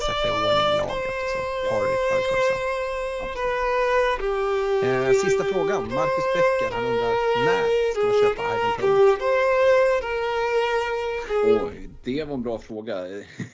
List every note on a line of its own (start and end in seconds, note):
0.00 0.83 D5
0.88 3.35 C5
3.35 4.19 B4
4.19 5.86 G4
5.90 6.70 C5
6.70 7.94 A#4
7.94 8.36 G#4
8.36 8.78 A#4
8.81 9.20 G4
9.20 10.01 C5
10.01 11.26 A#4
11.28 11.69 G#4